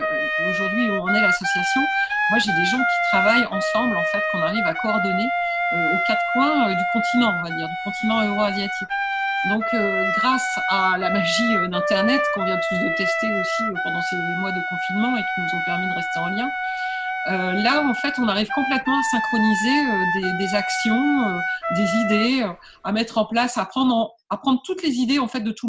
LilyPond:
\new Staff \with { instrumentName = "trumpet" } { \time 4/4 \tempo 4 = 86 dis''4. f''8 g''4 gis''8 g''8 | f''4 dis''4. f''16 fis''16 f''4~ | f''2~ f''8. fis''4~ fis''16~ | fis''8. g''4 e''4 fis''4 e''16~ |
e''8. d''4 e''2 fis''16~ | fis''1~ | fis''2~ fis''8 g''8 a''4~ | a''4 fis''2 e''4 | }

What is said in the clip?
Euh, aujourd'hui, où on est l'association, moi j'ai des gens qui travaillent ensemble, en fait, qu'on arrive à coordonner euh, aux quatre coins euh, du continent, on va dire, du continent euro-asiatique. Donc, grâce à la magie d'Internet qu'on vient tous de tester aussi pendant ces mois de confinement et qui nous ont permis de rester en lien, euh, là, en fait, on arrive complètement à synchroniser euh, des, actions, euh, des idées, à mettre en place, à prendre, à prendre toutes les idées en fait de tout